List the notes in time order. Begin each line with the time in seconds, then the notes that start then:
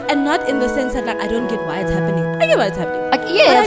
0.00 B3 D#4 B4 F#5
0.48 A3
0.91 G#3 E4 G#5
1.39 F#3
1.82 E3
2.72 B3 D#4 F#5
3.19 A4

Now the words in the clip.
and not in the sense that like I don't get why it's happening. I get why it's happening. Like, yeah, But I I